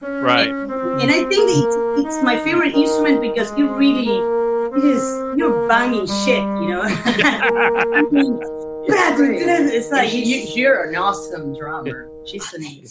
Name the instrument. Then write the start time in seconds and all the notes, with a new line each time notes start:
bassoon
0.01 C#4
0.67 C4
1.35 A#3
2.02 D#4
2.71 D#3
3.36 G#3
4.04 A#3
4.70 C4
5.38 A#3
5.71 G#3
6.07 G3
6.77 G#3
7.41 A#3
8.09 D#3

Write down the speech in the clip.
Right. And I think it's, it's my favorite instrument because it really it is you're banging shit, you know. I mean, It's, it's like you, you're an awesome drummer. She's an